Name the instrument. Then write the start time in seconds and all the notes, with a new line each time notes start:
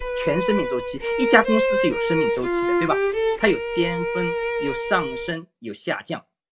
violin
0.00 B4
1.00 A#4
1.44 C5
1.90 A#4
2.42 F4
2.89 G4
3.13 A4
3.38 A#4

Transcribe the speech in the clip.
全生命周期，一家公司是有生命周期的，对吧？它有巅峰，有上升，有下降，